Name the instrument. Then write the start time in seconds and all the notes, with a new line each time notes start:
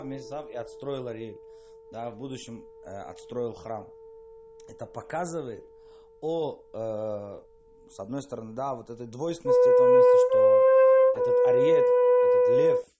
horn
0.00 A4
9.45 B4
10.29 C5
11.15 B4